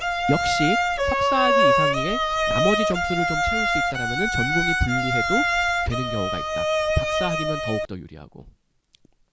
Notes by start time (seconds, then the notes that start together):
0.00 F5
0.97 C#5
1.93 D#5
2.94 F5
3.94 F#5
4.88 F5
5.91 D#5